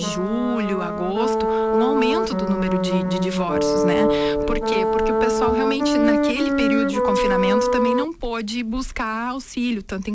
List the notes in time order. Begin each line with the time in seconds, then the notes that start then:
0.00 G#3
1.13 A3
2.30 F#3
3.46 D3
4.60 A3
5.77 D4
6.34 C#4
6.92 B3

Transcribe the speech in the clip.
julho, agosto, um aumento do número de, de divórcios, né? Por quê? Porque o pessoal realmente, naquele período de confinamento, também não pôde buscar auxílio, tanto em